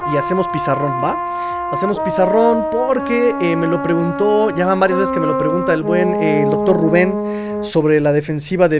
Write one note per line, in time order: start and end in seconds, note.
0.00 1.94 F4
1.96 2.91 D#4
2.91 4.85 C#4
4.88 5.80 C4
5.80 7.73 G#3